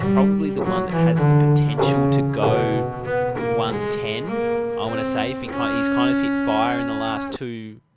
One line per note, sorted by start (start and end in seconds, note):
0.00 0.58 G3
0.64 0.92 F#3
0.92 1.18 E3
1.18 1.79 D3
1.82 2.43 C#3
2.45 3.05 B2
3.05 3.35 B3
3.38 3.68 A#3
3.70 4.27 G#3
4.27 4.87 A#3
4.87 5.48 C4
5.50 7.34 C#4